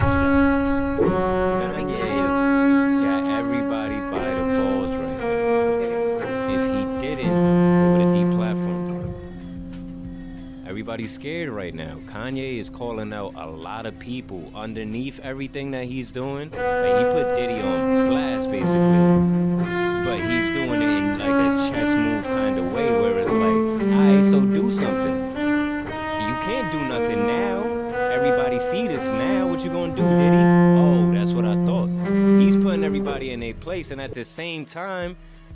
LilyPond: \new Staff \with { instrumentName = "double bass" } { \time 4/4 \tempo 4 = 58 cis'4 fis4 cis'2 | c'4 ais4 c'4 f4~ | f4 c'2.~ | c'1 |
b4 c'4 f4 f'8 e'8 | d'8 cis'8 d'8 c'8 ais8 a8 g4 | c'8 d'8 dis'4 ais4 b4 | c'4 f2 g4 | }